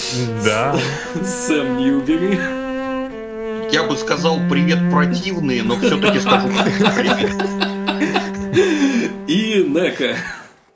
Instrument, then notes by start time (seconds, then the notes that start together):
cello
0.00 A#3
1.03 B3
2.09 C4
3.10 A3
4.17 F3
5.21 G3